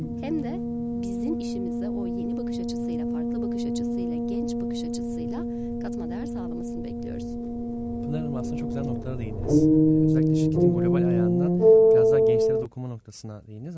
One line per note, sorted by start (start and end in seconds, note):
0.00 9.47 A#3
9.50 10.55 D#3
10.55 11.59 F3
11.59 12.64 A3